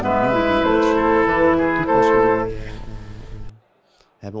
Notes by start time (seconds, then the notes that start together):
0.00 G#3 B3 B4 E5
0.32 E4
0.63 A3 C5
0.95 A4
1.26 E3 B4
1.57 G#4
1.86 A3 A4 C5